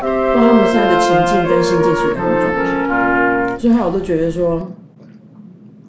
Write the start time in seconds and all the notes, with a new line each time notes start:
0.00 C4 G4 C5 E5
0.39 A#3
0.71 A3 F4 F5
1.07 F3
1.43 A#3 C#5
1.77 A#4
2.15 F3 D#4 A4 C5
2.51 C#4 A#4
2.87 A#2 F4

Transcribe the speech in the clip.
不知道他们现在的情境跟心境属于哪种状态，所以后来我都觉得说，